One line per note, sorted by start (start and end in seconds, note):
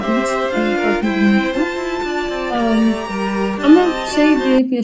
0.00 0.50 C4
0.00 0.52 G4
0.00 0.77 C5
0.00 0.50 E5
0.50 1.01 D4
0.50 1.04 F4
0.50 1.01 F5
0.77 1.01 A#4
1.01 1.29 E4
1.01 1.53 E4
1.01 2.04 C5
1.01 1.53 G5
1.29 1.55 C4
1.53 2.56 F4
1.53 1.76 F4
1.53 2.55 A5
1.76 2.02 E4
2.03 2.29 D4
2.03 3.08 D5
2.29 2.54 C4
2.56 2.82 A#3
2.56 4.07 G4
2.56 3.58 A#5
2.83 3.08 A3
3.08 3.57 G3
3.08 3.60 A#4
3.57 3.82 D4
3.57 4.11 D#5
3.57 4.59 A5
3.82 4.08 C4
4.07 4.37 D4
4.07 4.59 F#4
4.07 4.37 D5
4.37 4.59 D#4
4.37 4.59 C5